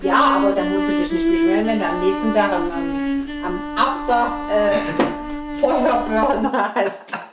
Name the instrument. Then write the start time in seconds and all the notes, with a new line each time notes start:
viola
0.02 C#4
0.57 D4
1.09 E4
1.63 D4
2.71 C#4
3.26 D4